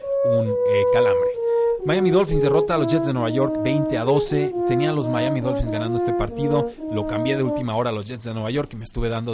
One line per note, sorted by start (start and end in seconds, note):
0.00 0.44 C#5
0.44 1.34 B4
1.34 1.79 A#4
1.79 2.24 F#4
2.27 2.68 G#4
2.68 3.13 E4
3.14 4.03 D#4
4.03 4.26 G#4
4.29 4.50 F#4
4.50 4.95 F4
4.96 5.40 D#4
5.40 5.62 C#4
5.63 5.84 D#4
5.84 6.28 F4
6.28 6.73 A#3
6.78 7.44 D#4
7.44 7.66 D4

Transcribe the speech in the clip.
un eh, calambre. Miami Dolphins derrota a los Jets de Nueva York 20 a 12. Tenía a los Miami Dolphins ganando este partido. Lo cambié de última hora a los Jets de Nueva York y me estuve dando